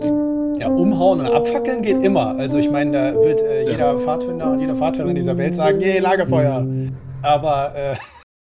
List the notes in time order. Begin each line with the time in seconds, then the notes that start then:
0.00 D4
0.64 C4
1.24 A#3
1.89 C4
2.49 D4
3.12 A3
3.78 B3
4.42 C4
5.02 F3
5.62 G3
6.27 C3